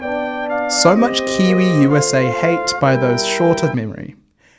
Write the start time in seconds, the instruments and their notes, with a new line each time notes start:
0.00 tuba B3, trombone D4, horn D5, trumpet G5
0.49 trumpet F5
0.94 tuba C4, trombone G4, horn C5, trumpet D#5
1.45 tuba A#3
1.88 tuba A3, trombone F4, trumpet F5
2.82 tuba G3, trombone E4, horn A#4, trumpet G5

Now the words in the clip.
So much Kiwi USA hate by those short of memory.